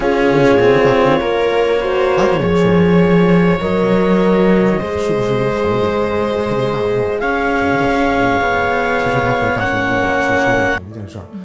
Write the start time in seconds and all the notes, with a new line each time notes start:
0.00 C#4 F4 G#4 C#5
0.59 C4
1.20 A#3 A#4
1.80 F#4 C5
2.39 F3 G#4 C#5
3.60 F#3 A#4 D#5
4.79 G#3 G#4 C5
7.19 C#4 C#5 F5
8.41 B3
9.58 A#3 C#4 F#5